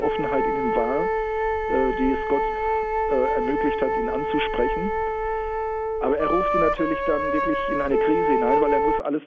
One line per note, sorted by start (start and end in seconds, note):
0.00 6.19 A4
6.19 6.75 D5
6.76 7.89 C#5
7.90 9.00 A4